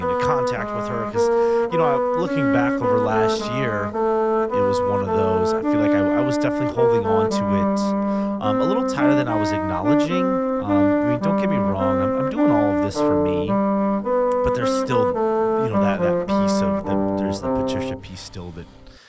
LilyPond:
\new Staff \with { instrumentName = "bassoon" } { \time 4/4 \tempo 4 = 107 b4 gis4 ais4 b4 | cis'4 b8 a8 gis4 a4 | b4 a4 d'2 | ais8 a8 g2 c'4 |
d'8 dis'4 d'8 c'4 d'4 | g4 c'4 d'4 d4 | g4 b4 c'8 b8 a4 | g8 f8 g4 g,4 c4 | }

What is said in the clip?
into contact with her because you know looking back over last year it was one of those i feel like i, I was definitely holding on to it um, a little tighter than i was acknowledging. Um, i mean don't get me wrong I'm, I'm doing all of this for me but there's still you know that that piece of the there's the patricia piece still that